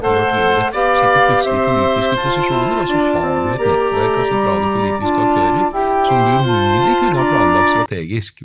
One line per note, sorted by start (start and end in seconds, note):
0.00 0.71 A3
0.00 0.71 A4
0.00 0.71 C5
0.00 0.72 F#5
0.71 1.44 B3
0.71 2.16 G4
0.71 1.43 D5
0.71 1.43 F5
1.43 2.16 C4
1.43 2.87 C5
1.43 2.14 E5
2.16 2.49 F4
2.16 3.57 F4
2.16 3.56 A5
2.49 2.85 E4
2.87 3.21 D4
2.87 6.07 D5
3.21 3.57 C4
3.56 3.90 A#3
3.56 5.00 G4
3.56 4.99 A#5
3.90 4.26 A3
4.30 5.00 G3
5.00 5.71 D4
5.00 5.72 F4
5.00 5.71 A5
5.71 6.43 E4
5.71 6.43 G4
5.71 6.44 G5
6.07 7.15 C5
6.43 7.14 F4
6.43 7.86 F4
6.43 7.15 A5
7.15 7.86 D4
7.15 7.86 D5
7.15 7.86 A#5